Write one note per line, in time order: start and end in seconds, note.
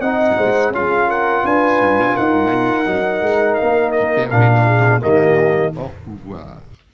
0.00 0.36 C4
0.00 0.73 D#4
0.00 0.36 D#5
0.00 0.72 F#5
0.37 0.69 G#3
0.37 0.72 C5
0.69 1.41 C#4
0.69 2.86 F4
0.69 1.07 G#4
0.69 1.10 F5
1.07 1.43 A#4
1.07 1.46 F#5
1.43 2.15 D4
1.43 2.13 B4
1.43 2.16 G#5
2.13 2.86 D#4
2.13 4.63 A#4
2.13 3.54 F#5
2.86 3.21 F#3
2.86 4.28 D#4
3.21 3.57 G#3
3.54 3.90 F5
3.61 4.31 A#3
3.91 4.27 D#5
4.30 5.03 A#2
4.30 5.00 D4
4.30 5.01 F5
4.65 5.00 G#4
5.00 5.75 D#3
5.00 5.72 A#3
5.00 5.73 G4
5.00 5.74 D#5